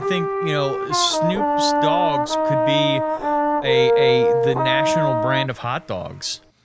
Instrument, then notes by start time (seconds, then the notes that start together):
trombone
0.00 G4
0.90 F4
1.11 D#4
1.37 D4
2.28 D#4
3.21 D4
3.64 A#3
4.57 D#4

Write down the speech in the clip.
think you know Snoop's dogs could be a a the national brand of hot dogs.